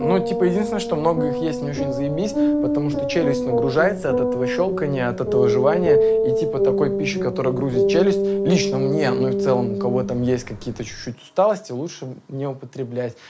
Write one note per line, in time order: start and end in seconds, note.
0.00 1.15 A#3
1.15 1.73 B3
1.76 2.33 C#4
2.33 2.92 D4
2.93 3.20 C#4
3.20 3.49 B3
3.49 3.77 A#3
3.77 4.06 F#3
4.09 4.66 B3
4.66 5.25 F#3
5.25 5.83 G#3
5.84 6.55 A3
6.55 7.13 G3
7.13 7.71 F#3
7.72 10.05 G3